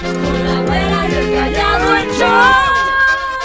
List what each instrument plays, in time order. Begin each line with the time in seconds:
0.00 cello F3, viola G#3, violin C4 F4
0.76 viola A#3, violin G4
1.00 viola C4, violin F4 G#4
1.27 violin G#4
1.53 cello D#3, viola D#4, violin A#4
1.79 violin G4
2.01 cello G#3, violin G#4 B4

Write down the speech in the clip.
con la güera y el callado el show.